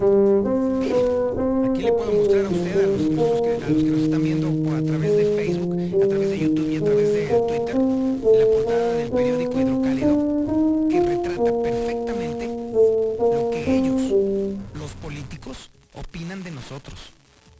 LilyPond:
\new Staff \with { instrumentName = "tuba" } { \time 4/4 \tempo 4 = 132 g4 c'4 b4 c'4 | ais8 gis8 g8 f8 g8 dis8 ais4 | dis2. gis4 | f4 g4 dis4 gis4 |
ais4 c'4 a4 ais4 | b4 c'4 d'4 dis'4 | f'4 ais2. | a4 ais4 c'4 g4 | }